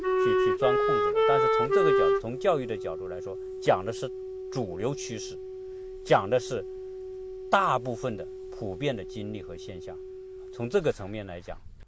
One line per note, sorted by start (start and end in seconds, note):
0.00 0.56 F#4
0.59 1.12 G#4
1.12 1.68 A4
1.68 2.20 G4
2.20 10.81 F#4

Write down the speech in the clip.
去去钻空子的，但是从这个角，从教育的角度来说，讲的是主流趋势，讲的是大部分的普遍的经历和现象。从这个层面来讲，